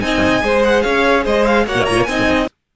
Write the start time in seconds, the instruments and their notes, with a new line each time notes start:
0.00 cello C4, viola D#4, violin D#5 G#5
0.41 cello G#3, viola G#4, violin C5
0.64 violin F#5
0.81 cello C#4, violin C#5 F5
1.23 cello G#3, violin C5 D#5
1.45 violin F5
1.66 cello A#3, viola F#4, violin C#5 F#5
1.85 viola F4, violin A#5
2.03 cello C4, viola D#4, violin D#5 G#5